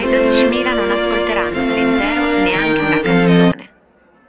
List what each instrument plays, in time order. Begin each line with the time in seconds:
0.00 cello A3, viola C4, violin F4 C5
0.50 viola A#3, cello A#3, violin D5
1.53 cello A3, viola C4, violin F5
2.02 cello A#3, viola D4, violin A#4
2.51 cello D#3, viola D#4, violin G5
2.77 viola D4
3.02 cello F3, viola C4, violin A4 F5
3.27 violin D#5